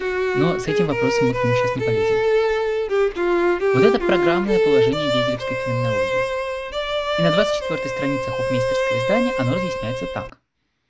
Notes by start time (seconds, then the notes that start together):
0.00 F#4
0.66 G#4
0.91 A#4
1.32 B4
1.79 A4
2.89 G4
3.16 F4
3.60 G4
4.00 F4
4.47 A4
4.92 D5
5.39 C5
6.71 D5
7.60 C5